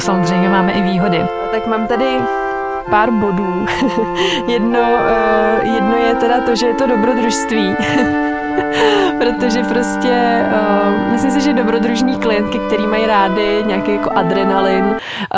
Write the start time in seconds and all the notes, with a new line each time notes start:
0.00 F3 F4 A4 F5
0.95 F4 A4 C5
1.88 E4 G4 G5
2.84 F4 A5
3.76 F3
4.69 A#3 D5 G5
5.64 C4 E4 C5
6.13 A#4
6.55 C#4 A4 A5
7.51 D4 F#5
8.47 D3
9.36 G3 A#4 G5
12.19 B4 D5
13.13 G#3 E4 E5
13.63 D4
14.08 A3 C4 A4
14.55 G4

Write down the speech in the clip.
samozřejmě máme i výhody. Tak mám tady pár bodů. jedno, uh, jedno je teda to, že je to dobrodružství. Protože prostě uh, myslím si, že dobrodružní klientky, který mají rády nějaký jako adrenalin uh,